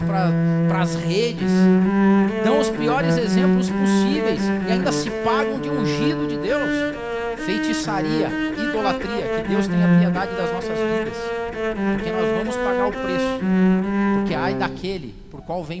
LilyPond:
\new Staff \with { instrumentName = "cello" } { \time 4/4 \tempo 4 = 130 e2. fis4 | g4 a4 d8 e8 fis4 | g4 a8 g8 fis8 d8 a4 | d2 d'4 ais4 |
dis'4 dis4 dis'8 d'8 c'8 ais8 | a8 g8 f4 ais4 a4 | ais4 a8 g8 a4 b4 | c'4 fis4 g4 c4 | }